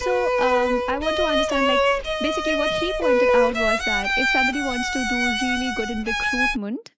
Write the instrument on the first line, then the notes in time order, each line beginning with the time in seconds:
violin
0.00 B4
1.01 D#5
1.50 C#5
2.04 D#5
3.01 B4
3.54 E5
3.80 F#5
4.04 G5
4.52 F#5
6.05 G#5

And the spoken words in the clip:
so um, I want to understand, like basically what he pointed out was that if somebody wants to do really good in recruitment,